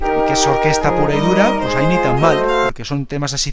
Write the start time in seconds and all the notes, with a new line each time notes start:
0.00 D#3 D#4 G4 A#4
0.80 F3 G#4
1.09 G3 A#4 D#5
1.59 G#3 C5
1.66 G#4
1.92 F4
2.17 A3 F#4 C5 D#5
2.48 F5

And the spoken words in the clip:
que es orquesta pura y dura, pues ahí ni tan mal, porque son temas así